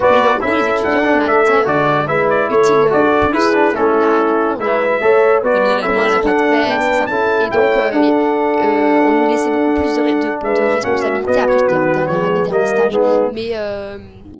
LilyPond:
<<
  \new Staff \with { instrumentName = "trumpet" } { \time 4/4 \tempo 4 = 144 d''4 e''4 fis''4 e''4 | d''4 e''8 d''8 cis''4 d''4 | b'4 a'2 e''4~ | e''4 d''4 e''4 fis''4 |
g''4 a''4 g''4 fis''4~ | fis''1~ | fis''4 e''4 fis''8 e''8 dis''8 cis''8 | b'4 cis''4 dis''4 gis'4 | }
  \new Staff \with { instrumentName = "horn" } { \time 4/4 b'4 a'2.~ | a'4 b'4 a'2 | gis'4 e'2 b'4 | cis''4 b'4 a'2 |
b'4 a'4 cis''4 a'4~ | a'1~ | a'4 b'4 fis'2~ | fis'4 gis'4 ais'4 dis'4 | }
  \new Staff \with { instrumentName = "trombone" } { \time 4/4 fis'4 e'4. d'4 cis'8 | fis'4 e'2 fis'4 | e'8 d'8 cis'2 e'4 | a'4 fis'4 e'4 d'4~ |
d'4 e'2 d'4~ | d'1~ | d'2 cis'4 b4~ | b2 ais4 b4 | }
  \new Staff \with { instrumentName = "tuba" } { \time 4/4 b4 cis'4 d'4 a4 | d4 gis4 a4 d'4 | e'4 a2 gis4 | a4 b4 cis'4 d'4 |
b4 cis'4 a4 d'4~ | d'1~ | d'4 gis4 ais4 b4 | dis4 f4 g4 gis4 | }
>>